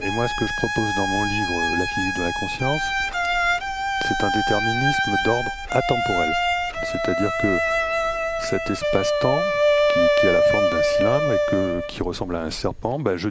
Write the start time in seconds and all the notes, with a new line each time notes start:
0.00 G#5
2.58 G5
3.13 F5
3.60 G5
5.69 F5
6.74 E5
8.81 D5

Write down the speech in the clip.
Et moi, ce que je propose dans mon livre La physique de la conscience, c'est un déterminisme d'ordre atemporel. C'est-à-dire que cet espace-temps, qui, a la forme d'un cylindre et que, qui ressemble à un serpent, ben, je